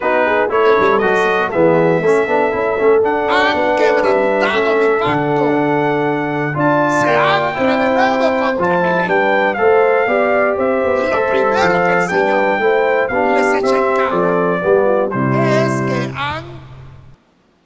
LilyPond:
<<
  \new Staff \with { instrumentName = "trumpet" } { \time 4/4 \tempo 4 = 119 b'4 cis''4 dis''4 e''4~ | e''2 fis''2 | e''2 fis''2~ | fis''4 a''4 g''2~ |
g''4 a''4 g''4 f''4~ | f''4 e''2 f''4 | g''2 f''4 e''4 | d''2 c''2 | }
  \new Staff \with { instrumentName = "horn" } { \time 4/4 fis'8 gis'8 a'2 gis'4 | a'2. b'4~ | b'4 a'2.~ | a'4 d''2 c''4~ |
c''2 b'4 c''4 | d''4 c''2. | b'4 c''4 g'2 | a'4 g'8 f'8 e'2 | }
  \new Staff \with { instrumentName = "trombone" } { \time 4/4 dis'4 e'4 fis'4 b4 | cis'8 d'8 e'8 cis'8 d'2~ | d'4 cis'4 d'2~ | d'4 f'2 e'4~ |
e'4 f'8 e'8 d'4 a'4 | g'2 a'2 | d'4 e'4 d'4 c'4~ | c'4 b4 g2 | }
  \new Staff \with { instrumentName = "tuba" } { \time 4/4 b4 a8 g8 fis4 e4 | a8 b8 cis'8 a8 d'8 cis'8 b8 a8 | g4 a4 d2~ | d4 d'4 ais4 c'4~ |
c'4 f4 g4 a4 | b4 c'8 b8 a8 g8 f4 | g4 a4 b4 c'4 | f4 g4 c2 | }
>>